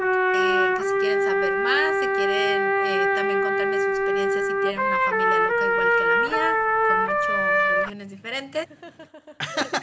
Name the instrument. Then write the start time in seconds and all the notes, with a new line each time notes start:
trumpet
0.00 F#4
0.80 G4
4.77 C5
5.11 A4
5.49 A#4
6.31 A4
7.07 D5